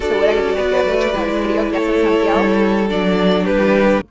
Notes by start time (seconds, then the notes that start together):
0.00 D4 F#4 A4 D5
0.32 C#4
0.56 B3 B4
0.85 A3
1.15 G#3 E4
1.71 A3 A4 C#5
2.33 G3
2.89 F#3 D4 D5
3.44 G3 G4 B4